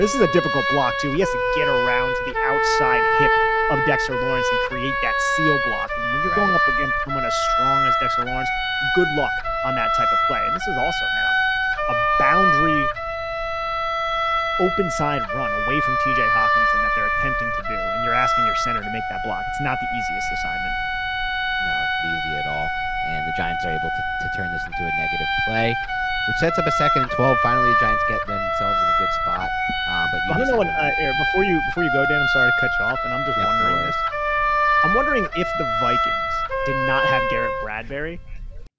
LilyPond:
\new Staff \with { instrumentName = "oboe" } { \time 4/4 \tempo 4 = 51 cis''4 b'4 a'4. b'8 | cis''4 d''4 e''4 fis''4 | e''4 fis''4 d''4 e''4~ | e''4 d''2 e''4 |
fis''1~ | fis''4 g''4 fis''8 e''8 d''4 | e''4 fis''4 g''4 f''4 | e''4 d''4 e''4 c''4 | }